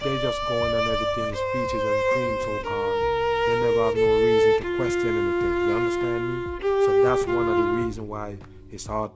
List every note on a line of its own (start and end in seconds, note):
0.00 1.32 D5
1.33 2.63 C5
2.63 3.95 A#4
3.95 4.61 A4
4.62 6.60 F4
6.61 7.26 G4
7.26 7.92 F4